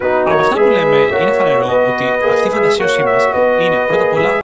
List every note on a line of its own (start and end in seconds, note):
0.00 0.28 B3
0.00 0.56 D#4
0.00 0.55 F#4
0.00 0.28 B4
0.28 0.53 A#3
0.28 0.56 C#5
0.53 1.09 G#3
0.53 1.11 G#4
0.53 1.09 B4
0.53 1.67 E5
1.09 1.66 A#3
1.09 2.21 F#4
1.09 1.65 C#5
1.65 2.22 B3
1.65 2.76 B4
1.65 2.50 D#5
2.21 2.50 A#3
2.21 2.76 G#4
2.50 2.77 G#3
2.50 2.79 E5
2.77 3.33 A#3
2.77 3.90 F#4
2.77 3.31 C#5
2.77 3.06 F#5
3.06 3.33 E5
3.31 3.88 B3
3.31 4.41 B4
3.31 4.16 D#5
3.88 4.16 A#3
3.88 4.41 G#4
4.16 4.41 G#3
4.16 4.41 E5